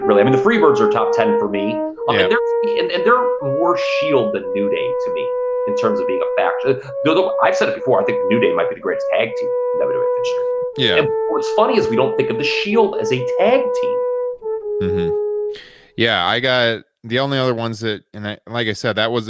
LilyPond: \new Staff \with { instrumentName = "horn" } { \time 4/4 \tempo 4 = 123 g'4 gis'4 ais'4 dis'4 | ais'2 b'4 cis''4~ | cis''4 b'2.~ | b'2 cis''2 |
b'2 cis''4 b'4~ | b'2 a'2~ | a'2 g'8 a'8 b'4~ | b'4. a'8 gis'2 | }